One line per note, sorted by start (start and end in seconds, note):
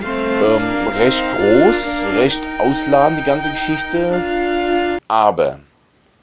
0.00 0.46 A3
0.00 0.45 C4
0.00 0.47 C5
0.00 2.27 F5
0.45 0.91 A#3
0.45 0.91 D4
0.45 4.99 A#4
0.92 1.37 C4
0.92 1.37 D#4
1.37 1.82 D4
1.37 1.83 F4
1.82 2.28 A#3
1.82 2.27 D4
2.27 4.09 D#4
2.27 4.08 D#4
2.27 4.11 G5
4.08 4.99 D4
4.08 4.99 F4
4.08 4.99 F5